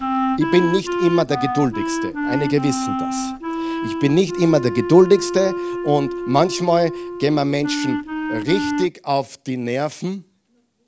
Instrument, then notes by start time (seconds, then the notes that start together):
clarinet
0.00 C4
0.39 E4
0.83 F4
1.27 B3
1.70 E4
2.12 D4
2.53 C4
3.40 E4
4.23 F4
7.61 D4
8.04 D#4
8.44 D4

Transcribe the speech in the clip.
Ich bin nicht immer der Geduldigste. Einige wissen das. Ich bin nicht immer der Geduldigste und manchmal gehen wir Menschen richtig auf die Nerven.